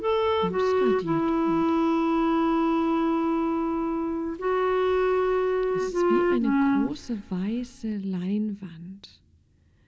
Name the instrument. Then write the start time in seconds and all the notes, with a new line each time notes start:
clarinet
0.00 A4
0.50 F#4
1.03 E4
4.38 F#4
5.91 F4
6.38 C#4